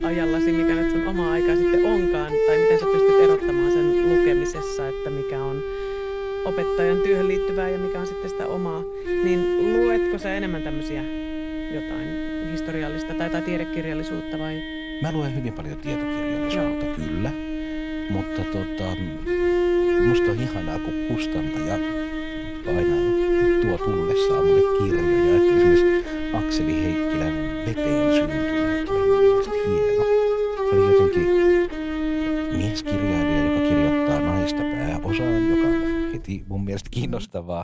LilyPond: \new Staff \with { instrumentName = "viola" } { \time 4/4 \tempo 4 = 53 e'4 f'4 a'8 g'8 f'4 | g'1 | f'4 dis'2.~ | dis'2 d'4 dis'4~ |
dis'4 f'4 dis'2 | f'4 g'4 f'4 dis'4~ | dis'8 d'8 dis'8 g'8 gis'4 g'8 f'8 | dis'4 d'2 e'4 | }